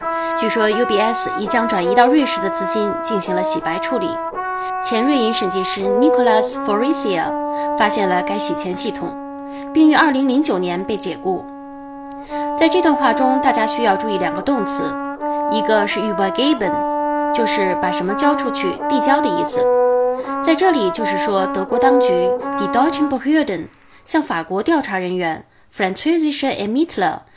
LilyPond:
\new Staff \with { instrumentName = "trombone" } { \time 4/4 \tempo 4 = 83 e'4 fis'4 e'8 b8 e'4~ | e'8 dis'8 e'4 fis'2 | b4 cis'4 d'2 | cis'1~ |
cis'4 d'2. | cis'4 d'4 e'4 d'4~ | d'4 cis'4 d'4 b4 | cis'8 e'8 d'8 cis'8 b4 cis'4 | }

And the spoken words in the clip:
据说 UBS 已将转移到瑞士的资金进行了洗白处理。前瑞银审计师 Nicolas Foricia 发现了该洗钱系统，并于二零零九年被解雇。在这段话中，大家需要注意两个动词，一个是 übergeben，就是把什么交出去、递交的意思。在这里就是说德国当局 die deutschen Behörden。向法国调查人员 Französische Ermittler